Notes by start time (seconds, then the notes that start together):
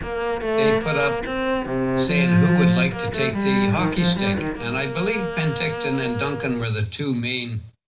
0.02 A#3
0.41 A3
0.81 A#3
1.26 C4
1.66 C3
2.07 F3
2.91 A#3
3.13 A3
3.33 G3
3.76 D#3
3.97 F3
4.16 G3
4.39 D#3
4.55 A#3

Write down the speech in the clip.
they put up saying who would like to take the hockey stick. And I believe Penticton and Duncan were the two main